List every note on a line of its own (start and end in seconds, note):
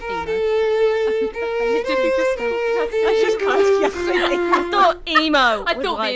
0.00 0.26 A#4
0.26 1.31 A4
1.33 1.84 A#4
1.84 2.36 C5
2.36 2.89 A#4
2.91 3.39 A4
3.39 3.92 G4
3.94 4.99 F4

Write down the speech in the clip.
emo. I'm, I literally Did you just called. call Yasmin I just emo? called Yasmin emo. I thought emo. I would thought the like